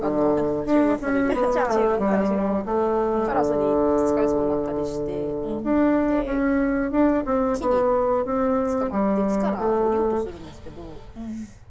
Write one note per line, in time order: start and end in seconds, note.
0.00 0.65 D3
0.65 0.98 D4
1.01 1.33 C#4
1.33 1.66 B3
1.67 1.98 A3
1.98 2.64 G3
2.65 3.31 A3
3.31 5.61 D3
5.63 6.25 D4
6.25 6.91 C#4
6.91 7.24 D4
7.25 7.58 C4
7.61 8.25 B3
8.25 8.91 C4
8.91 9.57 G3
9.58 10.23 A3